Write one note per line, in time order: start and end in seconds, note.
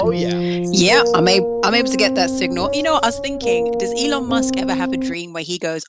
0.02 0.86 F3
0.86 1.71 A#3
1.71 2.57 C4
2.60 3.41 C#4
3.41 4.27 A#3
4.28 5.14 C4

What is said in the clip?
Oh yeah, yeah. I'm able. I'm able to get that signal. You know, I was thinking, does Elon Musk ever have a dream where he goes,